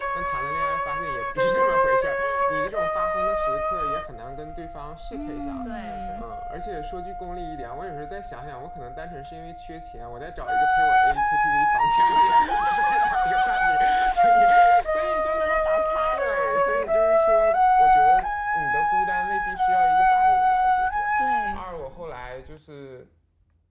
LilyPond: \new Staff \with { instrumentName = "flute" } { \time 4/4 \tempo 4 = 89 cis''2 c''4 cis''4 | dis''2 f''2~ | f''1~ | f''2.~ f''8 fis''8~ |
fis''8 gis''4 ais''4 gis''4 fis''8~ | fis''4 f''4 dis''2 | cis''4 e''4 fis''4 gis''4~ | gis''4 fis''2 gis''4 | }